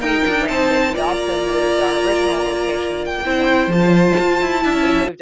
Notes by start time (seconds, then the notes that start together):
0.00 D#4 A#4 G5
0.27 D4
0.48 C4 C5 A5
0.92 A#3 F4 D5 A#5
3.05 G5
3.24 C4 E4 C5
3.67 F3 F4 A5
4.19 F4
4.41 E4
4.60 D4 E4 E5
4.72 C#4